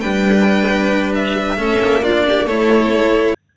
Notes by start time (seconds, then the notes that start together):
0.00 G3 D4 B4 G5
1.14 E5
1.56 A3 C#4 A4
1.79 A#3
2.02 D4 F4 D5
2.28 G4
2.46 A3 E4 A4 C#5